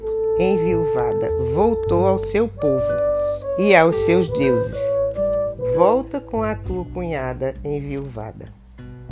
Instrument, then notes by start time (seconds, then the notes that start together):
horn
0.00 A4
2.57 D5
3.41 C#5
3.87 A4
4.28 B4
4.72 C#5
5.14 D5
5.59 B4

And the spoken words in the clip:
enviuvada, voltou ao seu povo e aos seus deuses. Volta com a tua cunhada enviuvada.